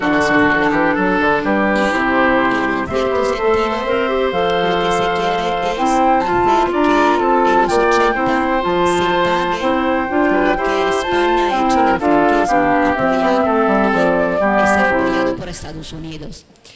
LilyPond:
<<
  \new Staff \with { instrumentName = "flute" } { \time 4/4 \tempo 4 = 125 a'2. b'4 | c''2 e''2~ | e''4 f''2. | g''4 a''4 ais''4 a''4 |
g''2 a''2 | g''2. a''4 | g''4 f''2 e''4~ | e''4 d''4.~ d''16 c''4~ c''16 | }
  \new Staff \with { instrumentName = "oboe" } { \time 4/4 fis'4. g'8 a'4 g'4~ | g'2 c''2~ | c''1~ | c''2 d''4 a'4 |
d''4 c''2.~ | c''4. b'8 c''2~ | c''8 ais'8 a'4 g'2 | a'2 g'2 | }
  \new Staff \with { instrumentName = "clarinet" } { \time 4/4 d'1 | e'2 g'4 a'4 | ais'8 g'8 a'2. | e'4 f'2.~ |
f'4 e'4 f'2 | e'4 f'4 g'4 f'4 | e'4 f'4 d'4 c'4~ | c'2 b4 e'4 | }
  \new Staff \with { instrumentName = "bassoon" } { \time 4/4 d4. e8 fis8 d8 g4 | c2 c'8 b8 a4 | c'4 f2. | c'4 f'8 e'8 d'4 c'4 |
ais4 c'4 f2 | c'4 d'4 e'4 f'4 | c'4 d'4 b4 c'8 b8 | a8 g8 f4 g4 c4 | }
>>